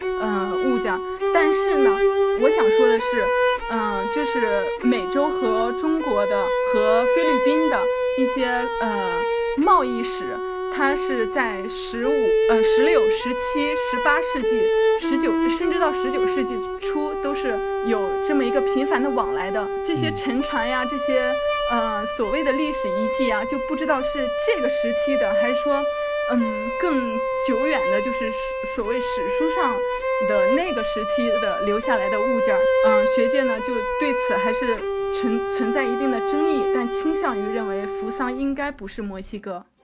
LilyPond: \new Staff \with { instrumentName = "violin" } { \time 4/4 \tempo 4 = 50 fis'4 g'4 a'8 b'8 ais'4 | fis'4 b'2 ais'4 | fis'2 a'4 b'4 | a'8 e'8 fis'4 g'2~ |
g'4 d''4. c''4. | d''2 c''2 | b'4 c''8 d''4 c''4. | b'4 g'2. | }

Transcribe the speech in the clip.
嗯，物件。但是呢。我想说的是，嗯，就是美洲和中国的和菲律宾的一些呃贸易史，它是在十五、呃十六、十七、十八世纪、十九，甚至到十九世纪初都是有这么一个频繁的往来的。这些沉船呀，这些嗯所谓的历史遗迹啊，就不知道是这个时期的，还是说嗯更久远的，就是所谓史书上。的那个时期的留下来的物件，嗯，学界呢就对此还是存存在一定的争议，但倾向于认为扶桑应该不是墨西哥。